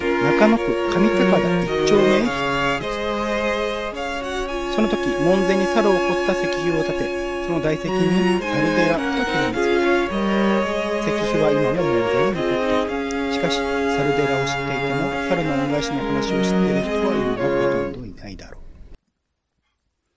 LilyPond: <<
  \new Staff \with { instrumentName = "violin" } { \time 4/4 \tempo 4 = 107 ais'4 cis''2 dis''4 | f''4 dis''2 f''8 fis''8 | gis''1~ | gis''2 ais''4 gis''4 |
fis''4 f''4 dis''2~ | dis''4 cis''4 dis''4 f''4~ | f''1~ | f''4 dis''2 cis''4 | }
  \new Staff \with { instrumentName = "violin" } { \time 4/4 f'4 ais'2~ ais'8 c''8 | cis''4 c''2 cis''4~ | cis''1~ | cis''2. c''4 |
ais'4 gis'8 cis''2~ cis''8 | c''4 ais'4 gis'2~ | gis'1 | ais'2 gis'8 fis'8 f'4 | }
  \new Staff \with { instrumentName = "viola" } { \time 4/4 cis'4 f'2 fis'4 | gis'2.~ gis'8 fis'8 | f'1~ | f'2 fis'8 f'8 dis'4 |
cis'8 dis'8 f'4 ais'4 gis'4~ | gis'4 f'8 fis'8 f'8 dis'8 cis'4~ | cis'1~ | cis'2 c'4 gis4 | }
  \new Staff \with { instrumentName = "cello" } { \time 4/4 ais4. gis8 fis8 f8 dis4 | cis4 gis2 cis'4~ | cis'1~ | cis'2 fis4 gis4 |
ais8 c'8 cis'4 g4 gis4~ | gis4 ais4 c'4 cis'4~ | cis'4 cis2 cis'8 c'8 | ais8 gis8 fis4 gis4 cis4 | }
>>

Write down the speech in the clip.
中野区上高田一丁目へ移った。その時、門前に猿を掘った石碑を建て、その大石に猿寺と刻みつけた。石碑は今も門前に残っている。しかし、猿寺を知っていても、猿の恩返しの話を知っている人は今はほとんどいないだろう。